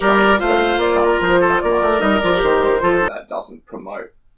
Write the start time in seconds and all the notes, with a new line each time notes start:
0.00 G3 G4 A#4 D5
0.37 A3 F4 C5 F5
0.77 A#3 D5
1.02 A#4
1.21 F3 C5
1.40 A4
1.61 A#3 A#4 D5
1.81 A3
1.98 G3 D#4 D#5
2.20 F3 F4 D5
2.34 G4
2.42 D#3 C5
2.80 F3 F4 A4
3.01 D#4